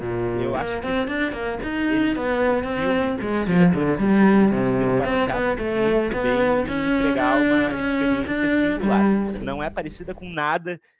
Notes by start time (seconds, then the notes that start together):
0.00 A#2
0.57 A#3
0.83 C4
1.08 D4
1.32 A#3
1.63 D#4
2.16 B3
2.63 C4
3.20 G#3
3.47 F3
3.74 D3
3.98 G3
4.51 C3
5.03 C4
5.30 B3
5.58 A3
6.12 B3
6.68 C#4
7.17 D4
7.70 C#4
8.26 D4
8.81 G3